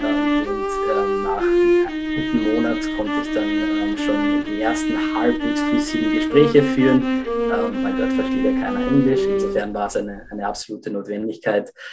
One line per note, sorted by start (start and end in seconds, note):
0.00 0.45 D4
0.45 1.39 G4
1.40 1.86 F4
1.87 3.04 D#4
3.06 3.25 D4
3.25 3.95 D#4
3.97 4.43 D4
4.46 5.39 D#4
5.39 5.86 D4
5.86 6.30 D#4
6.30 6.54 A#3
6.55 6.78 C4
6.79 7.00 D4
7.00 7.23 C4
7.25 7.72 A#3
7.73 8.65 C4
8.65 9.12 B3
9.13 9.60 G3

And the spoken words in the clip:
Ähm, und ähm, nach einem guten Monat konnte ich dann ähm, schon die ersten halbwegs flüssigen Gespräche führen ähm, weil dort versteht ja keiner Englisch. Insofern war es eine, eine absolute Notwendigkeit